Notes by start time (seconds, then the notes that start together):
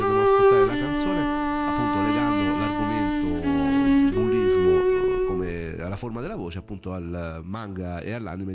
0.00 G4
0.69 D4
3.43 C#4
4.12 F#4